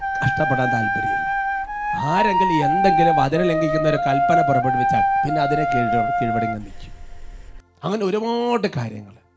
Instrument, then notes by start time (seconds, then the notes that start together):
flute
0.00 G5
1.66 G#5
1.98 A#5
2.61 G5
3.30 D#5
3.96 F5
4.61 G5
5.27 F5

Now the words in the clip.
കഷ്ടപ്പെടാൻ താല്പര്യമില്ല. ആരെങ്കിലും എന്തെങ്കിലും വചനം ലംഘിക്കുന്ന ഒരു കൽപ്പന പുറപ്പെടുവിച്ചാൽ പിന്നെ അതിനെ കീഴ് കീഴ്വടങ്ങി നിൽക്കും. അങ്ങനെ ഒരുപാട് കാര്യങ്ങൾ.